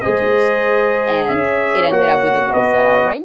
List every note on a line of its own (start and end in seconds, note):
0.00 1.29 G#3
0.00 1.89 G#4
0.00 1.27 C5
0.00 1.25 D#5
1.27 1.90 C#4
1.27 2.51 C#5
1.27 1.89 E5
1.89 2.52 A#3
1.89 3.13 F#4
1.89 2.53 F#5
2.51 3.13 B3
2.51 3.13 B4
2.51 3.13 D#5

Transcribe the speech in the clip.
reduced. And it ended up with the girls that are right